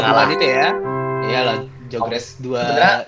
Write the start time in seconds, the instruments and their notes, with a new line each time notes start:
0.00 tuba G3, trombone F4, horn G4, trumpet B4
0.82 tuba C3, trombone E4, trumpet C5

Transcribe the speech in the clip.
ngalah itu ya. Iyalah, Jogres 2 Sebenarnya-